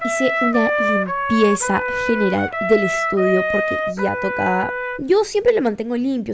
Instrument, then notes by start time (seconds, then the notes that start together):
trumpet
0.00 E5
0.53 D5
1.06 C#5
1.60 B4
2.37 F#5
2.52 E5
3.16 D#5
3.97 B4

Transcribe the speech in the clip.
hice una limpieza general del estudio porque ya tocaba... Yo siempre lo mantengo limpio,